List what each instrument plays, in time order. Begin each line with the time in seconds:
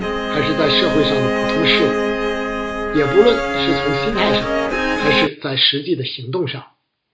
0.00 cello G#3 C4, trumpet G#4, violin D#5
2.95 cello C#4, violin F5
3.54 cello C#3
4.13 cello G#3 C4, violin D#5
4.40 cello A#3 C#4
4.70 cello C4 D#4, violin G#5
4.99 cello G#3 C4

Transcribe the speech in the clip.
还是在社会上的普通事务，也不论是从心态上，还是在实际的行动上，